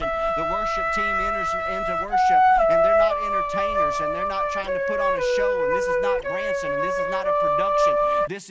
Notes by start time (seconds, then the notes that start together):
0.00 E5
2.09 F#5
2.58 E5
3.09 D5
4.66 C#5
5.17 B4
6.24 C#5
7.23 D5